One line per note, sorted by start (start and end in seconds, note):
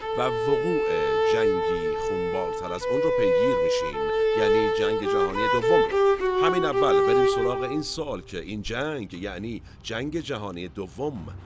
0.00 2.80 A4
2.80 3.92 B4
3.92 5.02 A4
5.02 5.30 G4
5.33 5.61 B4
5.61 5.89 A4
5.91 6.19 G4
6.20 6.71 F#4
6.71 7.84 G4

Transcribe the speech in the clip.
و وقوع جنگی خونبارتر از اون رو پیگیر میشیم یعنی جنگ جهانی دوم رو. همین اول بریم سراغ این سوال که این جنگ یعنی جنگ جهانی دوم